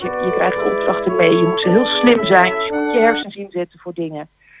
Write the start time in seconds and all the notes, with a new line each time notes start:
0.00 B3 F#4 B4 D5
0.28 A3
0.55 G#3 E4
1.07 A3 A4 C#5
1.62 B3 D4 D5
1.90 G#4
2.14 C#4 E4 A4 E5
2.68 D4 F#5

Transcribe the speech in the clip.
Je, je krijgt opdrachten mee. Je moet ze heel slim zijn. Dus je moet je hersens inzetten voor dingen.